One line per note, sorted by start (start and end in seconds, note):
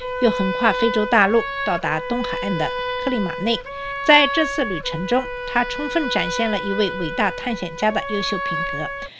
0.00 1.20 B4
1.20 1.81 C#5
1.82 3.63 B4
3.64 4.83 C#5
4.83 7.86 B4
7.87 9.09 C#5